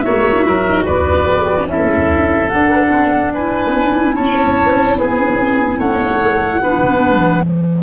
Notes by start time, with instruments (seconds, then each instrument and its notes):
0.00 bassoon A#3, clarinet F#4, oboe C#5, flute E5
0.46 bassoon F#3, oboe A#4
0.85 bassoon B3, oboe B4, flute D5
1.66 bassoon C#4, clarinet E4, oboe A4, flute E5
2.48 bassoon D4, clarinet D4, flute F#5
3.33 clarinet E4, oboe B4, flute G#5
4.14 bassoon C#4, oboe C#5, flute A5
4.97 bassoon B3, oboe G#4, flute G#5
5.78 bassoon A3, oboe C#5, flute F#5
6.61 bassoon B3, clarinet D4, oboe B4